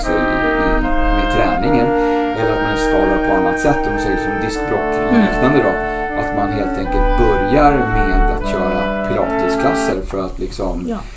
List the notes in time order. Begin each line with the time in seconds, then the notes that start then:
0.00 C4 D#4 G4 D#5
0.40 A#3
0.80 G#3 C5 F5
1.60 A#3 D4 A#4
2.36 D#3 D#4 G5
3.94 A4
4.52 D3 F#5
4.71 A3
6.08 D4
6.48 C#4
6.82 B3 B4 G5
7.61 A3 F#4 F#5
8.39 G3 B4 E5
9.19 A3 C#4 A4
9.56 G4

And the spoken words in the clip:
sig i, i, med träningen. Eller att man är skadad på annat sätt, om säger som diskbrock Mm. liknande då. Att man helt enkelt börjar med att köra pilatesklasser för att liksom Ja.